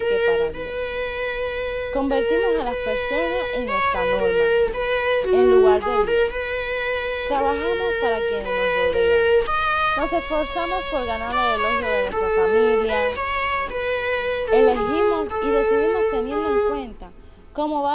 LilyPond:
\new Staff \with { instrumentName = "viola" } { \time 4/4 \tempo 4 = 114 ais'4 b'2. | ais'4 b'2 cis''8 b'8 | ais'4 b'4 fis'4 gis'8 ais'8 | b'2 ais'2 |
b'4 ais'4 dis''4 cis''4~ | cis''4. d''8 cis''8 b'8 a'4~ | a'8 b'8 cis''4 b'4. a'8 | gis'4 a'2 gis'4 | }